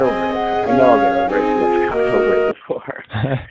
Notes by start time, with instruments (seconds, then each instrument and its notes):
0.00 double bass C4, viola G#4, clarinet D#5, flute G#5
0.33 flute F#5
0.65 double bass C#4, clarinet C#5, flute F5
1.27 double bass C4, viola D#4, clarinet G#4, flute G#5
1.59 viola F4
1.90 double bass A#3, viola F#4, clarinet A#4, flute D#5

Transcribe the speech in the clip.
over it. I, I know I'll get over it because I've gotten over it before.